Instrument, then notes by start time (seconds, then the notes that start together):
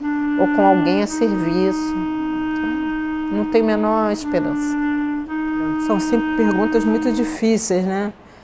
clarinet
0.00 D4
1.06 D#4
4.21 D4
5.26 D#4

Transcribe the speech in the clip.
ou com alguém a serviço. Então, não tem menor esperança. São sempre perguntas muito difíceis, né?